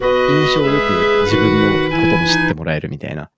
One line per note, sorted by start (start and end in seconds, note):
0.00 0.63 B3
0.00 0.63 F#4
0.00 2.52 B4
0.00 0.62 D#5
0.62 1.27 G#3
0.62 1.28 G#4
0.62 1.25 E5
1.25 1.91 D#3
1.25 1.89 F#4
1.25 1.89 F#5
1.89 2.52 E3
1.89 2.21 E4
1.89 2.52 G#5
2.25 2.52 D#4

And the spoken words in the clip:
印象よく自分のことも知ってもらえるみたいな。